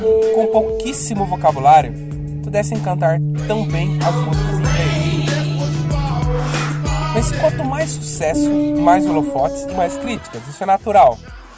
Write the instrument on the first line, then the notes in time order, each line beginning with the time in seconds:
tuba
0.00 A3
0.92 D3
8.32 D4
9.23 C#4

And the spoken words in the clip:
com pouquíssimo vocabulário, pudessem cantar tão bem as músicas em inglês. Mas quanto mais sucesso, mais holofotes e mais críticas, isso é natural.